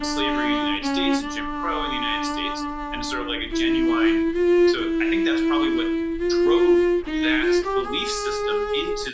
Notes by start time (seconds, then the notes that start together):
0.00 D4
0.81 C#4
1.21 D4
3.51 E4
4.34 F4
4.76 E4
6.19 F4
7.06 D#4
7.42 F4
7.64 G4
7.84 G#4